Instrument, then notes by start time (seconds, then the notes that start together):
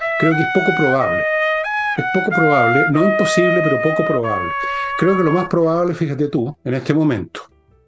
trumpet
0.00 E5
0.31 F#5
0.99 D#5
1.64 G#5
1.97 F#5
2.30 F5
2.93 D#5
4.23 C#5